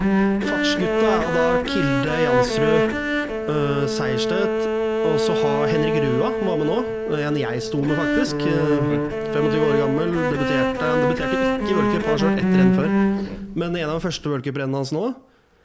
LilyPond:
\new Staff \with { instrumentName = "cello" } { \time 4/4 \tempo 4 = 145 g4 d'4 a4 b4 | cis'4 b4 a4 d'4 | a1~ | a1~ |
a2. d'4 | d2 a2~ | a8 b8 c'4 b4 c'4 | gis4 a8 g8 fis4 g4 | }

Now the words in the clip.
Fartsgutta er da Kilde, Jansrud, uh, Seierstedt. Og så har Henrik Rua var med nå. En jeg sto med, faktisk. Eh, Mm. 25 år gammel. Debuterte Han debuterte ikke i worldcup, han har kjørt ett renn før. Mm. Men en av de første worldcuprennene hans nå.